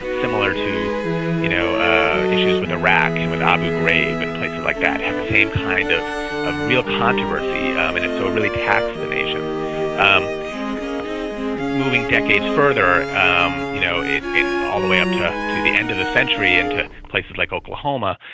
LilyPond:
<<
  \new Staff \with { instrumentName = "violin" } { \time 4/4 \tempo 4 = 114 b'2. cis''4 | dis''4 e''2.~ | e''2. fis''4~ | fis''4 ais'4 dis''2 |
d''4 dis''2.~ | dis''2 f''4 dis''4 | f''2~ f''8 fis''8 gis''4 | ais''4 gis''4 fis''4 f''4 | }
  \new Staff \with { instrumentName = "violin" } { \time 4/4 fis'4 gis'2 a'4~ | a'4 gis'2.~ | gis'4 a'2.~ | a'4 g'2 f'4~ |
f'4 g'2. | gis'1~ | gis'2. cis''4~ | cis''4 b'4 ais'4. gis'8 | }
  \new Staff \with { instrumentName = "viola" } { \time 4/4 dis'2 e'2 | fis'4 b2.~ | b4 cis'8 d'8 e'8 cis'8 d'4~ | d'2 c'2 |
ais1 | c'8 cis'8 dis'8 c'8 cis'4. c'8 | cis'2. f'4 | fis'8 f'8 dis'2 d'4 | }
  \new Staff \with { instrumentName = "cello" } { \time 4/4 b4 gis4 e4 a4 | fis4 e2.~ | e4 a8 b8 cis'8 a8 d'4 | d4 g4 c'4 a4 |
ais4 dis2. | gis8 ais8 c'8 gis8 cis'4 gis4 | cis2. cis'4 | fis4 gis4 ais2 | }
>>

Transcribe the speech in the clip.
similar to you know, uh, issues with Iraq and with Abu Ghraib and places like that had the same kind of, of real controversy, um, and it, so it really taxed the nation. Um, moving decades further, um, you know, in, in, all the way up to, to the end of the century into places like Oklahoma,